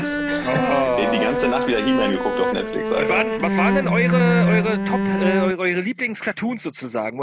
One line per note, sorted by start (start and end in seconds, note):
0.00 0.42 D4
0.43 0.85 C4
0.86 1.71 B3
1.72 2.14 C4
2.14 2.56 B3
2.57 3.40 A3
3.40 3.81 G3
3.81 4.65 F3
4.65 5.49 G3